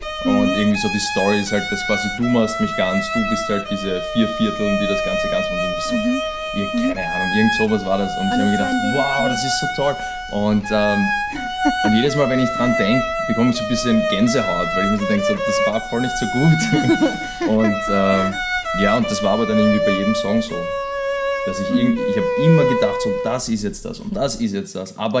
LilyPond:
\new Staff \with { instrumentName = "violin" } { \time 4/4 \tempo 4 = 82 dis''4 gis''4 fis''4 e''4~ | e''4 dis''2.~ | dis''4. gis''4 fis''4.~ | fis''2~ fis''8 gis''4 fis''8~ |
fis''8 e''2 dis''4 e''8~ | e''8 cis''16 d''16 cis''8 fis''2~ fis''8 | e''4 fis''8 e''8 d''2 | cis''2 b'2 | }